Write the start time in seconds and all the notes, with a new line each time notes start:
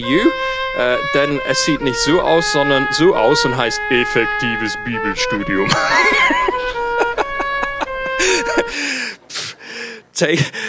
0.01 C5
0.88 C#5
1.34 C5
1.79 A#4
2.25 G#4
3.12 A#4
3.58 G#4
4.91 A4
5.16 B4
5.39 C#5
6.51 B4
6.73 A#4
7.16 C#5
7.85 C5
8.26 A#4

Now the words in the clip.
You, äh, denn es sieht nicht so aus, sondern so aus und heißt effektives Bibelstudium. take,